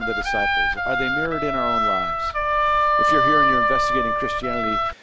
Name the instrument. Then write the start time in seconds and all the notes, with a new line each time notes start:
oboe
0.00 F5
0.24 G5
0.76 F5
1.30 E5
2.34 D5
4.42 E5